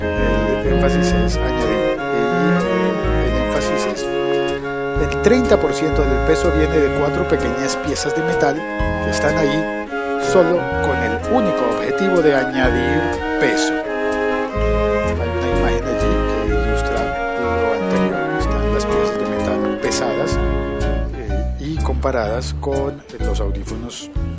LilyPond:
<<
  \new Staff \with { instrumentName = "clarinet" } { \time 4/4 \tempo 4 = 91 c''4 cis''4 dis''4 f''4 | dis''2 cis''4 f''4~ | f''1 | fis''4 gis''2 f''4 |
fis''4 dis''4 f''8 fis''8 gis''4 | fis''4 gis''4 dis''4 cis''4 | dis''4 f''2 dis''8 f''16 fis''16 | dis''4.~ dis''16 cis''2~ cis''16 | }
  \new Staff \with { instrumentName = "violin" } { \time 4/4 gis'2 ais'8 c''8 cis''4~ | cis''4 c''4 gis'4 cis''4~ | cis''1~ | cis''4 c''2 gis'4 |
ais'4 gis'2 ais'4~ | ais'4 gis'4 c''4 ais'4 | gis'2 ais'4. fis'8 | gis'4. fis'8 f'2 | }
  \new Staff \with { instrumentName = "horn" } { \time 4/4 dis'4 f'4 fis'4 gis'4 | ais'8 fis'8 dis'8 f'16 fis'16 f'4 gis'4~ | gis'1 | ais'4 dis'2 cis'4~ |
cis'4 dis'4 cis'8 dis'8 f'4 | dis'2 gis'4 f'4 | dis'4 cis'2.~ | cis'8 ais8 c'4 gis2 | }
  \new Staff \with { instrumentName = "cello" } { \time 4/4 gis4 f4 dis4 cis8 f8 | fis8 dis8 gis4 cis2~ | cis2 cis'4 c'4 | ais4 gis2 cis'8 b8 |
ais4 c'4 cis'4 d'4 | dis'4 c'4 gis4 ais4 | c'4 cis'4 ais4 fis8 dis8 | gis4 gis,4 cis2 | }
>>